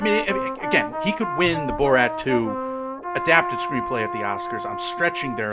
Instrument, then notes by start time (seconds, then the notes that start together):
trombone
0.00 D4
0.27 C4
0.61 D4
0.91 D#4
1.21 F4
1.51 D4
1.83 D#4
2.27 D4
2.42 C4
3.02 F4